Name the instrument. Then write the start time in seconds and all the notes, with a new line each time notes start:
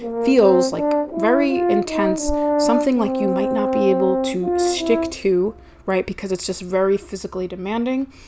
horn
0.00 A#3
0.34 C4
0.72 D4
1.11 E4
1.48 F4
1.85 D#4
2.17 D4
2.94 C4
4.40 F4
4.77 E4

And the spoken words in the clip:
feels like very intense, something like you might not be able to stick to, right? Because it's just very physically demanding